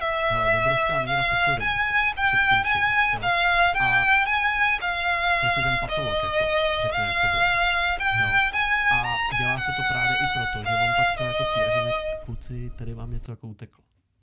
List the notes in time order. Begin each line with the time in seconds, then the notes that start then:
0.00 E5
1.06 F5
1.60 G#5
2.16 G5
2.64 G#5
3.22 F5
3.74 G5
4.26 G#5
4.81 F5
5.88 D#5
6.92 F5
7.99 G5
8.52 G#5
9.04 A#5
9.31 G#5
9.56 F#5
10.65 F5
11.16 D#5